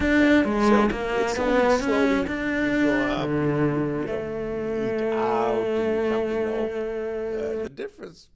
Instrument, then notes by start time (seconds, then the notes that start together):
cello
0.00 D4
0.44 G#3
0.91 A#3
1.36 B3
1.80 C#4
2.27 D4
3.17 D3
4.06 A3